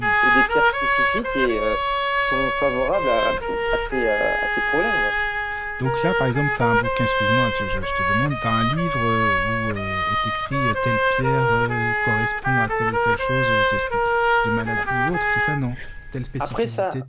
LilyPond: \new Staff \with { instrumentName = "oboe" } { \time 4/4 \tempo 4 = 123 gis'4 ais'8 cis''4 c''8 cis''4~ | cis''2 c''4 ais'4 | gis'1 | ais'4 gis'8 ais'8 c''2 |
cis''4 dis''4 cis''2 | dis''4. cis''8 c''4 ais'4 | gis'4. g'8 a'8 ais'8 c''4~ | c''8 ais'4. gis'8 g'8 gis'4 | }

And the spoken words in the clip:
c'est des pierres spécifiques et qui sont favorables à, ces, à ces problèmes. Donc là, par exemple, tu as un bouquin, excuse-moi, je, te demande, tu as un livre où est écrit telle pierre correspond à telle ou telle chose de, de maladie ou autre, c'est ça, non? Après ça,